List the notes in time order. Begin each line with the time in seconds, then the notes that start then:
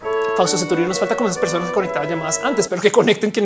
0.01 A3 E4 A4 C#5
0.42 D4 F#4 F#5
0.66 B4
0.89 A#3 C#5 E5
1.34 B3 B4 D5
1.79 C#4 E4 E5
2.24 A#4